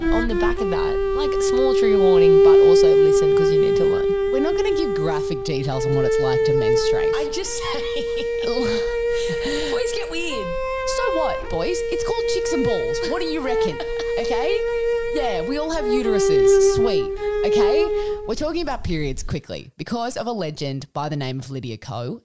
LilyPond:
\new Staff \with { instrumentName = "viola" } { \time 4/4 \tempo 4 = 105 e'8 f'8 g'2.~ | g'1~ | g'2 a'2~ | a'4 ais'2.~ |
ais'2 c''2 | ais'2.~ ais'8 a'8 | ais'2.~ ais'8 gis'8 | g'2 gis'2 | }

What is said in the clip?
that, on the back of that, like small trigger warning, but also listen because you need to learn. We're not going to give graphic details on what it's like to menstruate. I'm just saying, boys get weird. so what, boys? It's called chicks and balls. What do you reckon? okay. Yeah, we all have uteruses. Sweet. Okay. We're talking about periods quickly because of a legend by the name of Lydia Ko.